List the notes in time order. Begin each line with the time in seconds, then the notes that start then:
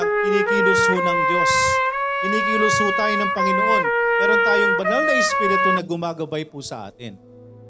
0.00 G#4
0.46 A#4
0.95 C5
1.91 C#5
3.37 C5
3.83 A#4
4.84 D#5
5.29 C#5